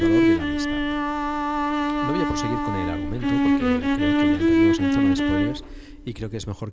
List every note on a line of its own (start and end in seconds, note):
0.00 0.39 E4
0.39 3.19 D4
3.22 3.60 C#4
3.60 3.80 B3
3.82 3.98 C#4
3.98 4.38 D4
4.39 4.78 E4
4.78 5.16 C#4
5.16 5.56 D4